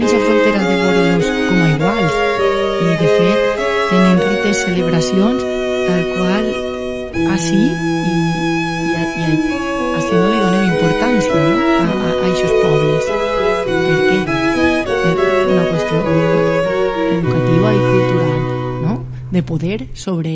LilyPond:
<<
  \new Staff \with { instrumentName = "violin" } { \time 4/4 \tempo 4 = 101 c''4 f''4 fis''4 f''4 | dis''2 e''4 fis''4 | dis''1 | gis''1~ |
gis''4 fis''2 e''4 | dis''2 e''4 fis''4 | gis''4 fis''8 e''8 dis''4 cis''4~ | cis''4 b'2. | }
  \new Staff \with { instrumentName = "violin" } { \time 4/4 gis'2. cis''4~ | cis''4 c''4 cis''2 | b'1~ | b'1 |
cis''2 b'4. ais'8 | b'1 | e''8 dis''8 cis''4. b'4. | ais'4 fis'2. | }
  \new Staff \with { instrumentName = "viola" } { \time 4/4 dis'4 cis'4 dis'4 ais'4~ | ais'4 gis'2 fis'4~ | fis'1 | e'1~ |
e'2 dis'4 e'4 | fis'2 gis'4 fis'4 | e'4 fis'4. gis'16 a'16 gis'4 | fis'8 e'8 dis'2. | }
  \new Staff \with { instrumentName = "tuba" } { \time 4/4 gis4 cis'4 c'4 ais8 gis8 | g4 gis4 cis'4 ais4 | b1 | e2. e'8 dis'8 |
cis'8 b8 a4 gis4 cis'4 | b4 a4 gis8 fis8 e8 dis8 | cis8 b8 ais8 g8 b4 e4 | fis4 b,2. | }
>>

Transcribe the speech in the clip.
aquesta frontera de veure-los com a iguals. I, de fet, tenen rites, celebracions, tal qual així, i, i, i així no li donem importància no? a, a, a aquests pobles. Per què? Eh, Una qüestió educativa i cultural, no? De poder sobre